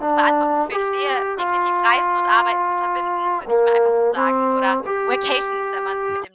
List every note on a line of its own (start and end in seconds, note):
0.00 0.69 D4
0.71 1.38 G4
1.38 3.45 F4
3.47 4.15 A#3
4.15 4.84 C4
4.86 6.24 G4